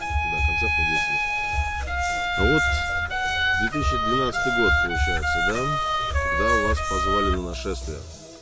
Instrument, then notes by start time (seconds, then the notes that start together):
oboe
0.00 G#5
1.86 F5
3.09 F#5
3.71 D#5
4.32 F5
4.89 F#5
5.22 F5
5.54 D#5
6.13 C#5
6.75 D#5